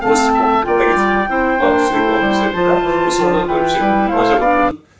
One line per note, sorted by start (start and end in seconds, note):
0.00 0.63 A3
0.00 0.62 C4
0.00 0.31 F5
0.00 0.64 A5
0.34 0.65 E5
0.62 0.95 A#3
0.62 1.24 F4
0.62 1.29 D5
0.62 2.52 G5
0.95 1.26 G3
1.28 1.59 C4
1.28 1.57 E4
1.28 3.47 C5
1.57 1.91 A#3
1.57 1.89 D4
1.90 2.20 A3
1.90 2.53 E4
2.20 2.52 G3
2.52 2.82 F3
2.52 3.76 F4
2.52 3.45 A5
2.82 3.14 E3
3.19 3.47 F3
3.47 3.79 E3
3.47 4.09 B4
3.47 4.08 G5
3.76 4.10 G3
3.76 4.39 E4
4.08 4.39 A3
4.08 4.40 C5
4.08 4.70 F5
4.39 4.70 B3
4.39 4.71 D4
4.39 4.71 D5